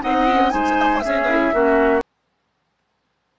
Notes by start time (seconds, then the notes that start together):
0.00 C4 D#4 D#5 F#5
0.26 C#4
0.49 G#3 D#4 C5 G#5
0.99 C#4 G#4 E5
1.29 E4
1.51 A#3 C#4 F#4